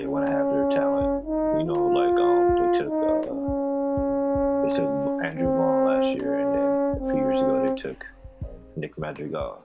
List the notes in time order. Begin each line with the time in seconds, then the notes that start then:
0.00 C#4
1.23 D#4
1.64 F4
2.84 D#4
3.30 C#4
5.35 C4
6.17 C#4
6.98 C4